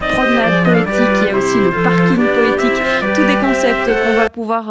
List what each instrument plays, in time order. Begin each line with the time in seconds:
0.00 cello C4 D#4, clarinet D5, trumpet D#5
0.19 cello G4, clarinet C5
0.43 cello F3 G#4, trumpet D5
0.64 cello D4, clarinet B4, trumpet D#5
0.73 clarinet A4, trumpet F5
0.85 cello G3 G4, clarinet B4, trumpet D5
1.10 cello F4
1.29 cello C3 E4, clarinet G4, trumpet C5
1.72 cello F3 F4, clarinet A4
2.16 cello B3 D4, clarinet G4, trumpet D5
2.58 cello C4 E4, trumpet E5
2.82 cello F4, clarinet C5
3.01 cello G3 G4, clarinet B4, trumpet D5
3.43 cello C4, clarinet C5, trumpet E5
3.87 cello A3 A4, trumpet F#5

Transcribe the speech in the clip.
promenade poétique, il y a aussi le parking poétique, tous des concepts qu'on va pouvoir